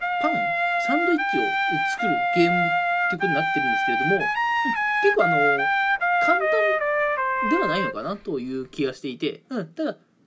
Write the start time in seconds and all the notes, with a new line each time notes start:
0.00 F5
1.17 G5
1.98 F5
3.19 G5
4.19 G#5
4.35 A#5
4.75 G#5
5.19 F5
5.58 G5
6.00 F5
6.40 D#5
6.79 D5
7.17 C5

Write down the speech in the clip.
パンサンドイッチを作るゲームっていうことになってるんですけれども、うん、結構あの簡単ではないのかなという気がしていて、うん、ただ